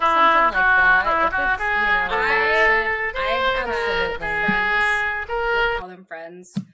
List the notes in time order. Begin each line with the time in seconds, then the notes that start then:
0.00 E4
0.53 F#4
1.04 E4
1.31 F#4
1.58 G#4
2.10 A4
3.14 C5
3.65 A#4
4.21 G#4
5.28 A#4